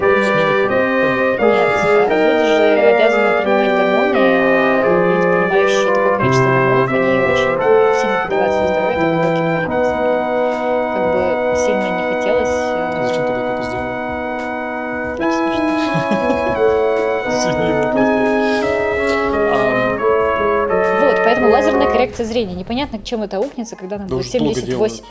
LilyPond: <<
  \new Staff \with { instrumentName = "trumpet" } { \time 4/4 \tempo 4 = 87 d''4 dis''4 f''4 g''4 | f''4 g''4 dis''4 d''4~ | d''4 c''4 e''4 fis''4 | g''2 fis''2~ |
fis''1~ | fis''2 gis''2 | fis''2 gis''4 e''4 | dis''4 cis''4 dis''2 | }
  \new Staff \with { instrumentName = "horn" } { \time 4/4 b'4 c''4 d''4 dis''4 | d''2 c''2 | b'4 g'4 c''2 | b'1~ |
b'1~ | b'2. cis''4~ | cis''4 b'8 a'8 gis'2~ | gis'4 cis''2 c''4 | }
  \new Staff \with { instrumentName = "trombone" } { \time 4/4 g'2 gis'4 ais'4~ | ais'8 gis'8 g'2 gis'4 | g'8 f'8 e'4 g'4 a'4 | dis'4 e'4 dis'2~ |
dis'1~ | dis'2 e'2~ | e'4 dis'2~ dis'8 cis'8~ | cis'8 c'8 e'4 a'4 gis'8 fis'8 | }
  \new Staff \with { instrumentName = "tuba" } { \time 4/4 g4 c'4 ais8 gis8 dis'4 | ais4 b4 c'4 f4 | g4 c4 c'8 b8 a4 | g8 fis8 e4 b2~ |
b1~ | b2 e'8 dis'8 cis'8 b8 | a4 b4 c'4 cis'4 | gis4 a8 gis8 fis4 gis4 | }
>>